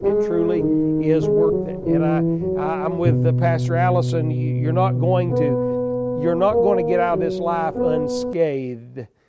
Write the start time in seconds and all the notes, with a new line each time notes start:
0.02 G#3
0.59 D#3
1.21 G#3
1.51 F#3
1.85 E3
2.40 F#3
3.04 B2
5.29 B3
6.50 A#3
7.12 F#3
7.75 B3